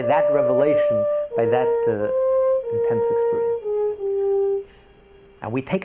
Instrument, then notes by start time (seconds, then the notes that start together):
horn
0.00 D5
1.31 A#4
1.97 C5
2.63 A#4
3.62 G#4
3.98 G4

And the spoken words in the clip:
that revelation, by that uh, intense experience. And we take